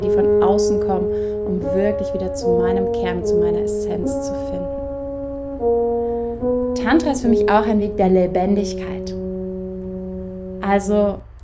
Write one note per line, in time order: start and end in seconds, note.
0.00 1.59 G#3
1.62 2.41 C#4
2.41 3.20 A#3
3.20 4.00 G#3
4.02 5.59 C#4
5.59 6.39 A#3
6.40 7.20 B3
7.24 8.00 G#3
8.00 11.20 F#3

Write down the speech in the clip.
die von außen kommen, um wirklich wieder zu meinem Kern, zu meiner Essenz zu finden. Tantra ist für mich auch ein Weg der Lebendigkeit. Also